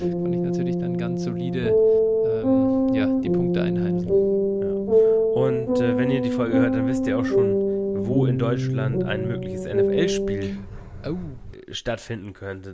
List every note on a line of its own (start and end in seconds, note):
0.00 1.62 F3
1.63 2.43 A3
2.43 3.24 C4
3.24 4.05 F3
4.08 4.86 G3
4.86 5.66 A3
5.66 6.48 B3
6.51 7.29 C4
7.29 8.09 G3
8.09 8.90 C3
8.92 9.71 F#3
9.71 10.52 G3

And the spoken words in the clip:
konnte ich natürlich dann ganz solide ähm, ja, die Punkte einheimsen. Ja. Und äh, wenn ihr die Folge hört, dann wisst ihr auch schon, wo in Deutschland ein mögliches NFL-Spiel oh. stattfinden könnte.